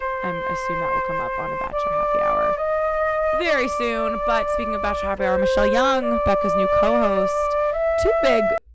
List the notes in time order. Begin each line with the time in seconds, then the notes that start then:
0.00 C5
1.71 D5
2.57 D#5
3.44 D5
5.18 C5
6.01 D5
7.72 E5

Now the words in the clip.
I assume that will come up on a Bachelor Happy Hour very soon. But speaking of Bachelor Happy Hour, Michelle Young, Becca's new co host, two big,